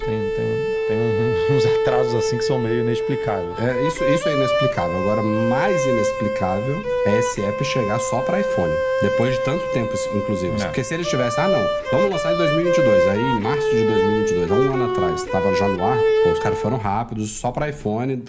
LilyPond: \new Staff \with { instrumentName = "violin" } { \time 4/4 \tempo 4 = 114 a'1~ | a'2. b'8 c''8 | d''4 c''2.~ | c''4 b'4 c''2~ |
c''1~ | c''4 d''4. c''8 d''4 | c''4 ais'8 a'2 g'8 | fis'4 b'4 a'2 | }